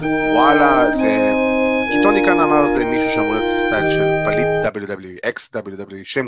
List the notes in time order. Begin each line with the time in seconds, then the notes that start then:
0.00 D#4 A#4 G5
0.46 D4
0.92 C4 C5 G#5
1.87 D4 F4 A#4
2.80 D#4 G5
3.29 F4
3.74 D#3 G4 D#5
4.21 G#4